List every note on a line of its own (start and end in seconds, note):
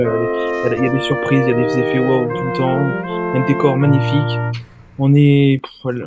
0.00 0.77 A3
0.00 0.74 C4
0.00 1.52 F4
0.00 0.76 D#5
0.74 2.64 A#3
0.74 1.53 A#3
0.74 1.50 D5
1.50 2.29 D#3
1.50 2.27 G4
1.50 2.26 D#5
2.27 3.83 F3
2.27 4.55 F4
2.27 2.67 C5
2.67 2.86 A3
2.67 3.03 A#4
2.86 3.04 G3
3.03 3.79 A3
3.03 3.79 C5
3.79 4.59 A#2
3.79 4.55 D4
3.79 4.55 A#4